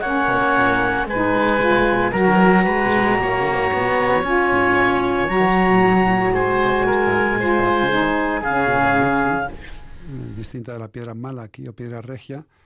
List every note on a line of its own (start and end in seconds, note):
0.00 1.05 A#3
0.00 1.07 C#4
0.00 1.06 C#5
0.00 1.05 F#5
1.05 2.11 G#3
1.05 2.11 B4
1.05 2.12 G#5
1.12 1.59 D#4
1.59 2.11 F4
2.11 2.66 F#3
2.11 4.23 F#4
2.11 2.63 A#4
2.11 4.22 A#5
2.63 3.18 G#3
2.63 3.16 B4
3.18 3.71 A#3
3.18 6.34 C#5
3.72 4.23 B3
4.23 5.28 C#4
4.23 5.28 F4
4.23 5.28 G#5
5.28 6.31 F#3
5.28 7.38 F#4
5.28 6.34 A#5
6.31 8.42 G#3
6.31 6.86 C5
6.31 8.43 G#5
6.86 7.38 A#4
7.38 7.89 F4
7.38 8.41 C5
7.89 8.42 D#4
8.41 9.47 C#3
8.41 9.52 C#4
8.41 9.46 G#4
8.41 9.48 F5